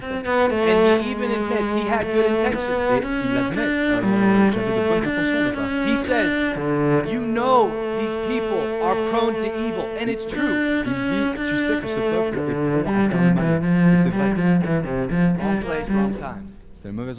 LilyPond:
\new Staff \with { instrumentName = "cello" } { \time 4/4 \tempo 4 = 119 c'8 b8 a4 gis2 | a4 b4 cis'4 d'4 | g4 a4 d'4 cis'4 | d'4 d4 a2~ |
a1~ | a8 d'4 cis'4 d'4 a8~ | a8 d4 g8 f8 e8 f4 | g8 f8 e8 c8 f8 g8 ais8 g8 | }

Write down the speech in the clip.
fait. And he even admits he had good intentions. Et il l'admet euh, J'avais de bonnes intentions au départ. He says, You know these people are prone to evil, and it's true. Il dit Tu sais que ce peuple est prompt à faire le mal. Et c'est vrai. Wrong place, wrong time. C'est le mauvais